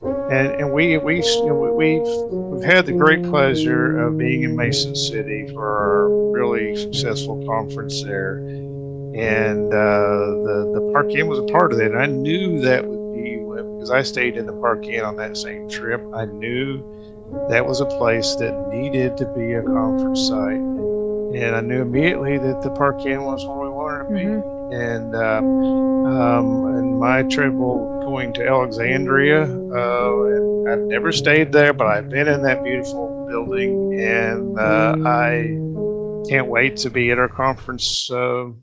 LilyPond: \new Staff \with { instrumentName = "tuba" } { \time 4/4 \tempo 4 = 52 cis'4 ais4 fis8 f8 dis4 | cis4 gis4 cis2 | gis1~ | gis2. cis'4~ |
cis'4 c'4 gis4 cis'4~ | cis'2 c'2 | cis'4 fis4 gis4 cis4 | cis'4 g4 dis4 gis4 | }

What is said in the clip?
And and we we you know we, we've we've had the great pleasure of being in Mason City for our really successful conference there and uh, the the Park Inn was a part of that. And I knew that would be because I stayed in the Park Inn on that same trip. I knew that was a place that needed to be a conference site, and I knew immediately that the Park Inn was where we wanted to be. Mhm. And uh, um, and my travel going to Alexandria, uh, and I've never stayed there, but I've been in that beautiful building, and uh, I can't wait to be at our conference uh,